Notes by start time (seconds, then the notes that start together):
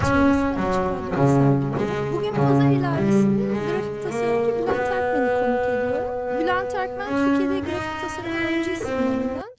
0.00 C#4
0.56 F#3
1.16 C#3
1.77 G#3
2.36 C#3
2.96 G3
3.53 G#3
4.10 A#3
4.72 B3
7.05 C#4
7.65 D#4
8.23 E4
8.83 C4